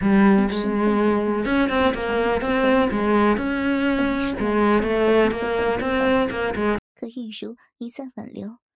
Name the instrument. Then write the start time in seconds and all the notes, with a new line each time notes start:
cello
0.01 G3
0.50 G#3
1.45 C#4
1.69 C4
1.94 A#3
2.41 C4
2.91 G#3
3.37 C#4
4.39 G#3
4.83 A3
5.31 A#3
5.80 C4
6.30 A#3
6.55 G#3